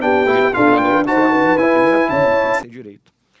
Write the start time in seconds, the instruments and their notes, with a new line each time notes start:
0.00 tuba B3, trombone D4, horn G4, trumpet G5
0.26 trombone E4
0.52 tuba D4, trombone F4, horn A4, trumpet F5
0.77 horn B4, trumpet G5
1.05 tuba D#4, trombone F#4, horn C5, trumpet A5
1.31 horn B4
1.57 tuba E4, trombone E4, trumpet G#5
2.09 tuba C#4, horn C#5, trumpet A5